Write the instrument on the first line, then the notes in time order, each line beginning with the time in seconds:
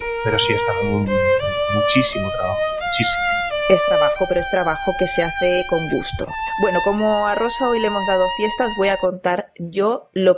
violin
0.00 A#4
1.06 C5
1.39 D5
2.12 D#5
2.80 F5
3.50 D5
4.15 G5
6.28 A5
6.97 A#5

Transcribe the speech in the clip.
pero sí está dando un- muchísimo trabajo, muchísimo. Es trabajo, pero es trabajo que se hace con gusto. Bueno, como a Rosa hoy le hemos dado fiesta, os voy a contar yo lo